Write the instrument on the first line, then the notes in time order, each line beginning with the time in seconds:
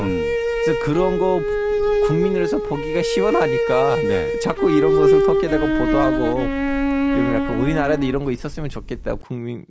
viola
0.00 A#4
0.93 G#4
2.74 A#4
4.56 G4
5.46 D#4
6.35 C#4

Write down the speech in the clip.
음. 그래서 그런 거 국민으로서 보기가 시원하니까 네. 자꾸 이런 것을 터키에다가 보도하고 요즘 약간 우리나라도 이런 거 있었으면 좋겠다. 국민